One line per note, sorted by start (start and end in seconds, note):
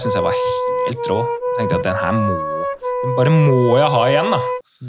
0.00 0.92 B4
0.93 1.38 A#4
1.38 1.83 B4
1.83 2.76 C#5
2.81 4.61 B4